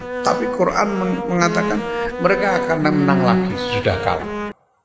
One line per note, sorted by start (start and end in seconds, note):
0.00 0.68 B3
0.70 1.40 A#3
1.40 1.75 G#3
1.75 2.10 A#3
2.10 2.79 B3
2.81 3.50 F#3
3.50 3.83 B3
3.83 4.18 A#3
4.22 4.52 G#3